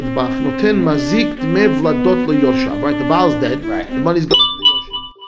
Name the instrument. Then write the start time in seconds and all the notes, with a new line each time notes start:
viola
0.00 C4
0.90 D4
1.38 C4
1.83 B3
2.28 C4
2.70 D4
3.62 E4
3.89 C4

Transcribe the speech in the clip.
דבח, נותן מזיק דמי ולדות ליורשיו, right? The Baal's dead, Right. the money's going to the יורשים,